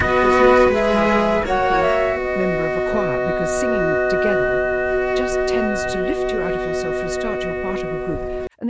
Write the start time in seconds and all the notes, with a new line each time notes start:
0.00 B3 F#4 B4 D#5
0.68 G#3 G#4 E5
1.44 A#3 F#4 C#5 F#5
1.81 E5
2.16 B3 B4 D#5